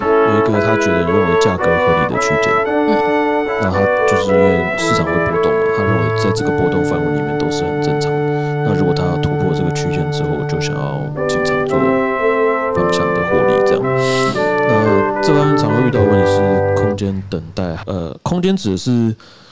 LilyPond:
<<
  \new Staff \with { instrumentName = "trumpet" } { \time 4/4 \tempo 4 = 113 a'4 b'4 cis''4 d''4 | e''4 fis''2 d''4 | e''4. d''8 cis''2 | fis''1~ |
fis''1~ | fis''4 d''4 e''2 | d''2 e''4 d''4 | c''8 b'8 a'8 b'8 g'2 | }
  \new Staff \with { instrumentName = "horn" } { \time 4/4 e'2 a'4 b'4 | a'2. b'4~ | b'4 a'8 gis'8 a'2~ | a'1~ |
a'1~ | a'4 g'2 a'4~ | a'4 g'2 a'4~ | a'8 g'4 fis'8 d'2 | }
  \new Staff \with { instrumentName = "trombone" } { \time 4/4 cis'4 e'2 fis'4 | e'4 d'4. e'8 fis'4 | b4 e'2. | d'1~ |
d'1~ | d'2 c'2~ | c'4 b4 c'4 d'4~ | d'2 b2 | }
  \new Staff \with { instrumentName = "tuba" } { \time 4/4 a4 gis4 a4 b4 | cis'4 d'4. cis'8 b8 a8 | gis8 fis8 e4 a4 a,4 | d1~ |
d1~ | d4 b4 c'4 a4 | f4 g4 c4 fis4 | g4 d4 g,2 | }
>>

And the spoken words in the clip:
有一个他觉得认为价格合理的区间。嗯，那他就是因为市场会波动嘛，他认为在这个波动范围里面都是很正常的。那如果他要突破这个区间之后，就想要进场做方向的获利。这样，那这边常会遇到问题是空间等待，呃，空间指的是